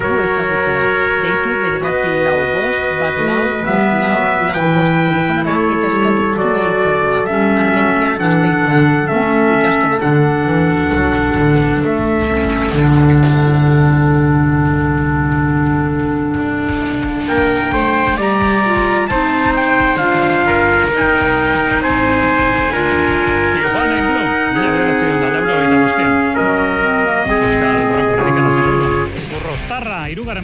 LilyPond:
<<
  \new Staff \with { instrumentName = "trumpet" } { \time 4/4 \tempo 4 = 66 cis''2 dis''2 | e''4 g''4 cis''4 d''4 | e''4 fis''4 e''4 fis''4~ | fis''4 e''4 fis''2~ |
fis''2. g''4 | ais''4 a''8 g''8 f''4 g''4 | gis''2 fis''2 | f''4 dis''2 cis''4 | }
  \new Staff \with { instrumentName = "trumpet" } { \time 4/4 ais'2 b'2~ | b'2 a'2~ | a'1~ | a'1~ |
a'2. ais'8 c''8 | d''4 c''4. ais'4. | c''4 ais'2 gis'4~ | gis'4 ais'4 gis'2 | }
  \new Staff \with { instrumentName = "clarinet" } { \time 4/4 fis'1 | b4 e'2 fis'4 | cis'4 d'4 cis'4 d'4~ | d'4. cis'8 d'2~ |
d'1 | g'8 f'8 dis'4 f'4 dis'4~ | dis'4 f'4 dis'2 | cis'4. c'16 ais16 c'4 f'4 | }
  \new Staff \with { instrumentName = "double bass" } { \time 4/4 fis2 b4. a8 | g8 fis8 e4 a8 g8 fis4 | g8 fis8 e8 d8 a4 d8 e8 | fis8 d8 a4 d2~ |
d2 d'4 ais8 a8 | g4 c'4 d'4 dis'4 | c'4 d'4 dis'4 c'4 | cis'4 fis4 gis4 cis4 | }
>>